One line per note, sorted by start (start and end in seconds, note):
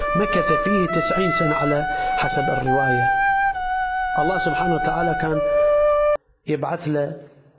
0.00 0.87 D5
0.87 1.74 E5
1.74 2.62 F#5
2.65 3.53 G5
3.53 5.29 F#5
5.30 6.16 D5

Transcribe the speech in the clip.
مكث فيه تسعين سنة على حسب الرواية. الله سبحانه وتعالى كان يبعث له